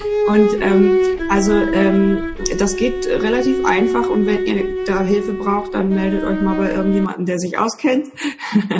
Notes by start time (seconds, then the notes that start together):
0.00 G#4
0.57 F#4
1.18 E4
2.37 F#4
5.89 D#4